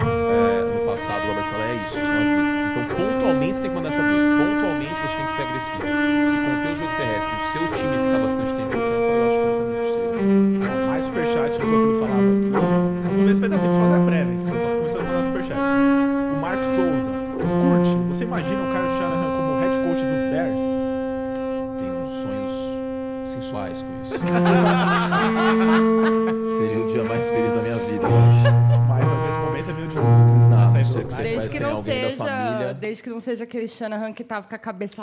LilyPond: \new Staff \with { instrumentName = "double bass" } { \time 4/4 \tempo 4 = 62 ais4 dis'4 d'4 c'4 | d'4 dis'4 d'4 dis'4 | c'4 ais4. g8 c'8 ais8 | a8 g8 f8 g8 f4 ais8 c'8 |
cis'4 c'4 f4 c'4~ | c'1~ | c'4 f4 a2 | ais4 ais,4 dis4 ais,4 | }